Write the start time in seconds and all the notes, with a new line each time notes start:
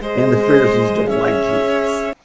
0.00 G#3 G#4 C5 D#5
1.06 C#4 C#5 E5